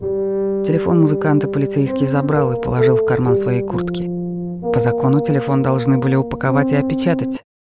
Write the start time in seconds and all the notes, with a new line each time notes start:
0.00 G3
1.85 C4
2.33 A#3
2.76 A3
3.25 G3
3.70 F3
4.62 A#3
6.46 C4